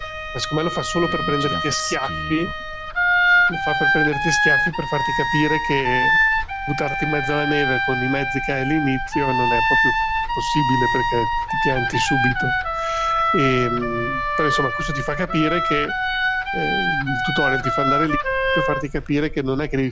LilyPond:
\new Staff \with { instrumentName = "oboe" } { \time 4/4 \tempo 4 = 102 dis''1~ | dis''4 f''4 g''4 gis''4 | ais''2 a''4 g''4~ | g''2.~ g''8 a''8~ |
a''4. ais''2 a''8 | g''16 a''16 g''8 fis''8 e''2 d''8~ | d''2 e''4 fis''4 | g''4 fis''4 e''8. d''16 c''4 | }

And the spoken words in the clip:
Ma secondo me lo fa solo per prenderti a schiaffi. Lo fa per prenderti schiaffi per farti capire che buttarti in mezzo alla neve con i mezzi che hai all'inizio non è proprio possibile perché ti pianti subito. E, ehm, però insomma, questo ti fa capire che eh, il tutorial ti fa andare lì per farti capire che non è che devi